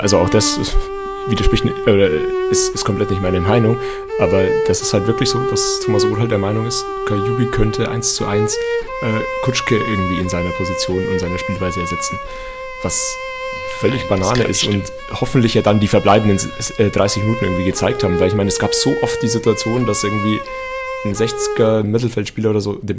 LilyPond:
\new Staff \with { instrumentName = "viola" } { \time 4/4 \tempo 4 = 88 d'4 g'2 fis'4 | g'2 a'4 g'4~ | g'8 fis'8 g'2. | gis'8 ais'8 c''4 cis''4 c''4 |
ais'8 c''8 cis''4 c''2~ | c''2 cis''2~ | cis''4 c''4 gis'4 ais'4~ | ais'8 c''8 cis''4 c''4 gis'4 | }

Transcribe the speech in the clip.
also auch das widerspricht oder ist, ist komplett nicht meine Meinung, aber das ist halt wirklich so, dass Thomas Ohl halt der Meinung ist, Kajubi könnte eins zu eins äh, Kutschke irgendwie in seiner Position und seiner Spielweise ersetzen, was völlig Nein, Banane ist und hoffentlich ja dann die verbleibenden äh, 30 Minuten irgendwie gezeigt haben, weil ich meine, es gab so oft die Situation, dass irgendwie ein 60er Mittelfeldspieler oder so den